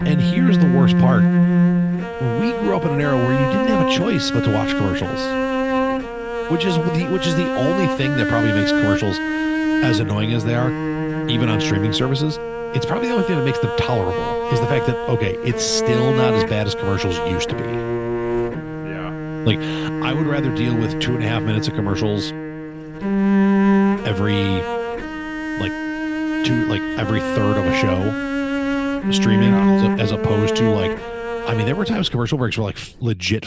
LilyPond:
\new Staff \with { instrumentName = "cello" } { \time 4/4 \tempo 4 = 60 f2 ais4 c'4 | cis'4 c'4 ais4 c'4 | d'4 dis'4 dis2 | ais2.~ ais8 a8~ |
a8 ais4 ais,4 dis4.~ | dis2. g4 | ais4 dis'2 c'4 | cis'4 g4 a4 ais4 | }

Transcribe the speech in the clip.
and here's the worst part. We grew up in an era where you didn't have a choice but to watch commercials, Right. Which is the which is the only thing that probably makes commercials as annoying as they are, even on streaming services. It's probably the only thing that makes them tolerable is the fact that okay, it's still not as bad as commercials used to be. Yeah. Like I would rather deal with two and a half minutes of commercials every like two like every third of a show streaming Yeah. as, as opposed to like I mean there were times commercial breaks were like legit